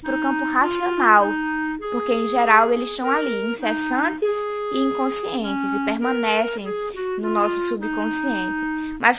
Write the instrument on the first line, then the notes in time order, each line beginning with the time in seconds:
clarinet
0.02 D#4
0.60 F4
1.18 D#4
1.78 G#4
3.02 A#4
3.59 D#4
4.21 G#4
5.40 C#4
5.99 A#4
6.63 G#4
6.93 F#4
7.20 F4
7.78 D#4